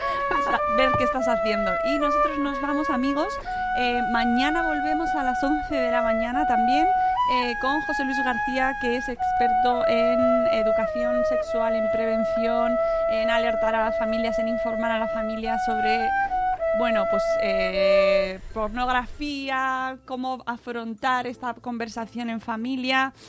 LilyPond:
\new Staff \with { instrumentName = "flute" } { \time 4/4 \tempo 4 = 105 cis''4 d''4 e''4. d''8 | cis''2 fis''2~ | fis''2 e''4 fis''4~ | fis''8 b''8 gis''2. |
fis''4 e''2 dis''4 | e''1~ | e''2. fis''4 | g''8 fis''8 e''2 d''4 | }